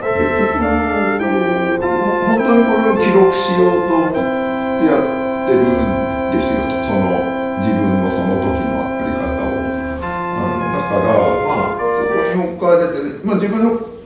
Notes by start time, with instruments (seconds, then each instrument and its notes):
0.00 tuba A3, trombone A4, horn C5, trumpet E5
0.61 tuba D4, horn D5, trumpet F5
1.19 tuba E4, trombone G4, horn C5, trumpet G5
1.81 tuba F4, trombone F4, trumpet A5
2.35 tuba C4, trombone E4, trumpet G5
2.94 tuba F3, trombone F4, trumpet A5
3.24 tuba G3
3.55 tuba A3
3.83 tuba F3
4.13 tuba C4, trombone E4, trumpet G5
10.00 tuba F3, trombone F4, trumpet A5
10.60 trumpet G#5
11.17 tuba G#3, trumpet F5
11.77 tuba A#3, horn A#4, trumpet D5
12.09 trombone G4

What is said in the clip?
結局ほ本当にこれを記録しようと思ってやってるんですよとその自分のその時のあり方を。あのだからまあそこに置かれて、まあ、自分の